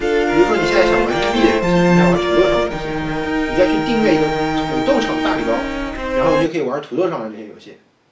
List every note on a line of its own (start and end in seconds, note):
0.00 0.54 D4
0.00 1.34 F4
0.00 0.26 A4
0.00 1.07 F5
0.26 0.53 A#4
0.55 1.09 A3
0.55 1.09 C5
1.07 1.34 A#3
1.07 1.33 D5
1.07 1.61 G5
1.33 1.61 A3
1.33 1.61 E4
1.33 2.15 C5
1.62 2.16 F3
1.62 2.70 F4
1.62 2.14 A5
2.14 2.71 A#3
2.14 5.94 A#4
2.14 2.68 D5
2.70 3.24 D#3
2.70 6.46 D#4
2.70 6.22 G5
3.24 3.78 D#4
3.78 4.85 D#3
4.85 5.39 D#4
5.40 5.94 C#4
5.95 6.46 C4
5.95 6.46 C5
6.24 6.46 G#5